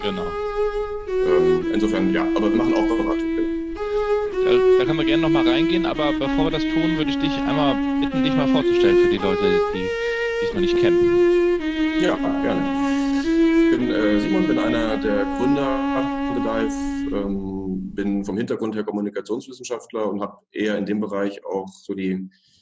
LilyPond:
\new Staff \with { instrumentName = "viola" } { \time 4/4 \tempo 4 = 111 gis'2 fis'4 e'4~ | e'2. gis'4 | fis'4 e'2 dis'8 cis'8 | dis'4 cis'2 c'4 |
f'4 gis'4 ais'4. f'8~ | f'4. dis'4 cis'4.~ | cis'8 e'4 dis'2 cis'8~ | cis'1 | }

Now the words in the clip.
Genau. Ähm, insofern, ja, aber wir machen auch Beratung, genau. Da, da können wir gerne nochmal reingehen, aber bevor wir das tun, würde ich dich einmal bitten, dich mal vorzustellen für die Leute, die dich noch nicht kennen. Ja, gerne. Ich bin äh, Simon, bin einer der Gründer von The Dive, ähm, bin vom Hintergrund her Kommunikationswissenschaftler und habe eher in dem Bereich auch so die